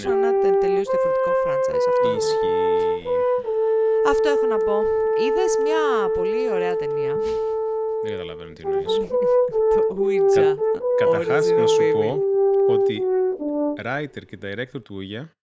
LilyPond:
\new Staff \with { instrumentName = "horn" } { \time 4/4 \tempo 4 = 139 g'2 c''2 | b'4 a'2 b'4 | a'1~ | a'1~ |
a'1 | g'8 a'8 b'4 a'4 g'4~ | g'8 a'8 b'4 a'2 | g'2 fis'4 d'4 | }